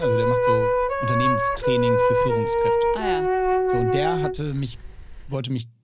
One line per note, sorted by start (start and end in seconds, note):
0.00 0.88 B4
0.88 1.57 C#5
1.61 2.28 B4
2.28 2.97 A#4
2.99 4.36 F#4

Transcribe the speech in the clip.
Also der macht so Unternehmenstraining für Führungskräfte. Ah ja. So, und der hatte mich, wollte mich